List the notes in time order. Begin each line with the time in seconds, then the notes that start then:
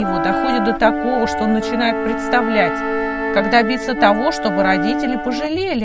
0.00 C#4 E4 G5
0.79 D4 A4 F#5
1.57 A3 C#4 E5
3.93 D4 F#5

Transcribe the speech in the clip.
его доходит до такого, что он начинает представлять, как добиться того, чтобы родители пожалели